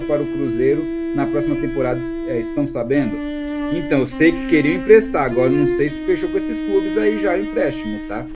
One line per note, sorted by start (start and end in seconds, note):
0.00 2.92 E4
2.95 4.09 D4
4.09 5.27 C4
5.29 5.85 F4
5.85 8.35 D#4